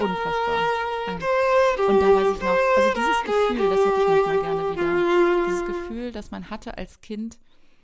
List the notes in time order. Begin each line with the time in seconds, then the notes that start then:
0.00 A#4
1.20 C5
1.76 G4
2.40 C5
2.94 A#4
3.26 G#4
3.57 G4
4.75 F4